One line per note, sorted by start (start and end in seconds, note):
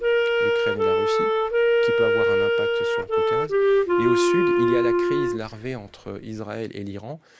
0.00 0.76 A#4
0.76 1.50 A4
1.50 3.04 A#4
3.08 3.47 A4
3.49 3.86 G4
3.86 5.40 F4